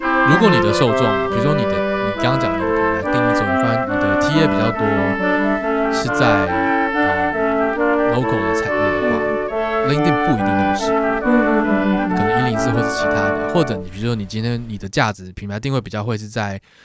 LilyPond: <<
  \new Staff \with { instrumentName = "flute" } { \time 4/4 \tempo 4 = 139 c''4. d''8 e''4 d''4~ | d''4 e''4 c''4 d''4 | e''4 d''4 e''2 | d''8 e''4. d''4 g''4 |
fis''4 e''4 d''4 cis''4 | d''2 e''4 fis''4 | g''4 e''4 d''4 e''8 fis''16 g''16 | fis''4 e''8 d''2~ d''8 | }
  \new Staff \with { instrumentName = "oboe" } { \time 4/4 g'4 a'8 b'8 c''4 b'4~ | b'2 a'4 g'4~ | g'4 fis'4 b'4 a'4~ | a'4. g'8 f'4 a'4~ |
a'4. g'8 f'8 g'8 a'4~ | a'2 cis''4 d''4 | b'4 a'8 g'8 fis'4 b'4 | a'4 g'8 fis'2~ fis'8 | }
  \new Staff \with { instrumentName = "clarinet" } { \time 4/4 e'4 f'4 g'2~ | g'4 e'2 d'4 | c'4 d'2 cis'4 | d'4 cis'4 d'4 e'4 |
d'4 cis'4 d'4 e'4 | fis'2 a'2 | d'4 cis'4 d'2~ | d'8 b8 cis'4 a2 | }
  \new Staff \with { instrumentName = "bassoon" } { \time 4/4 c'4 f4 c4 g4~ | g4 gis4 a4 b4 | c'2 g4 a8 g8 | fis8 g8 a4 d4 cis'4 |
d'4 a4 ais4 a4 | d2 a4 d'4 | g4 a4 b8 a8 g4 | a4 a,4 d2 | }
>>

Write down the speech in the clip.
如果你的受众，比如说你的，你刚刚讲你的品牌定义之后，你发现你的 TA 比较多 是在嗯 local 的产业的话。嗯 LinkedIn 不一定那么适合，嗯嗯嗯嗯嗯，可能一零四或是其他的，或者你比如说你今天你的价值品牌定位比较会是在